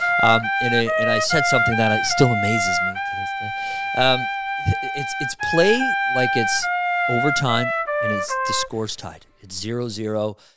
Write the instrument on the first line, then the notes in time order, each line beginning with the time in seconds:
trumpet
0.00 F5
0.42 G5
0.85 D#5
1.29 F5
1.71 G5
2.10 F5
2.94 G5
5.38 G#5
5.78 G5
6.61 F5
7.47 E5
7.86 D5
8.28 C5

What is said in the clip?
um, and it, and I said something that still amazes me to this day. Um, it's it's play like it's overtime and it's the score's tied. It's zero zero,